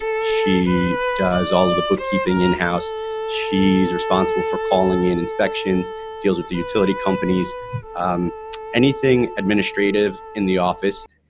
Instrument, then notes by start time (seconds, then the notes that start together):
violin
0.00 A4
0.65 B4
1.31 D5
1.98 C5
2.26 A#4
2.60 A4
6.53 B4
7.82 A4